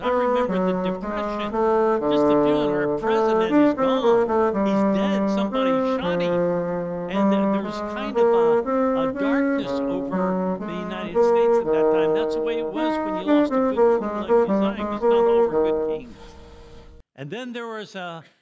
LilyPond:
\new Staff \with { instrumentName = "bassoon" } { \time 4/4 \tempo 4 = 120 b4 fis4 gis4 a4 | d2 a4 d'8 c'8 | ais8 a8 g2 c'4 | f2~ f16 g4 gis8.~ |
gis16 ais4 c'4 cis'4 cis8.~ | cis16 fis4 gis4 ais4 dis8.~ | dis4. dis'4 d'8 c'8 ais8 | gis8 ais8 g8 gis8 ais4 dis4 | }